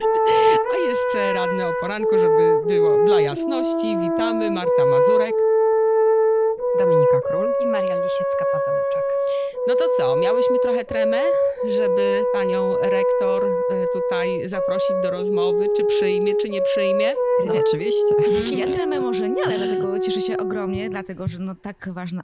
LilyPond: \new Staff \with { instrumentName = "horn" } { \time 4/4 \tempo 4 = 91 a'4 b'2 a'4 | gis'4 e'2 b'4 | a'2 b'4 cis''4~ | cis''2~ cis''8 b'4.~ |
b'8 cis''4 b'2~ b'8~ | b'2 cis''4 gis'4~ | gis'4 cis''4 b'8 a'8 gis'4 | fis'1 | }